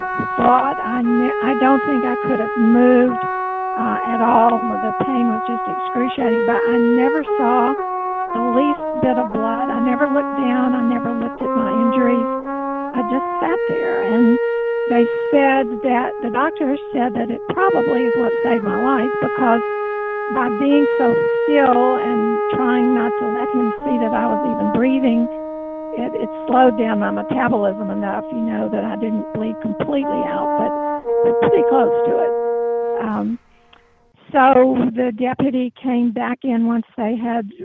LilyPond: \new Staff \with { instrumentName = "trombone" } { \time 4/4 \tempo 4 = 58 fis'4 gis'2 fis'4~ | fis'2 ais'4 gis'8 fis'8 | f'8 dis'8 cis'2 c'4 | cis'8 f'8 ais'2 gis'4~ |
gis'4 ais'4 gis'2 | ais'4 gis'2 d'4 | dis'1~ | dis'4 d'4 ais2 | }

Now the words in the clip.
thought. I ne- I don't think I could have moved uh, at all. The pain was just excruciating, but I never saw the least bit of blood. I never looked down. I never looked at my injuries. I just sat there and they said that the doctors said that it probably is what saved my life because by being so still and trying not to let him see that I was even breathing, it, it slowed down my metabolism enough, you know, that I didn't bleed completely out, but but pretty close to it. Um, so the deputy came back in once they had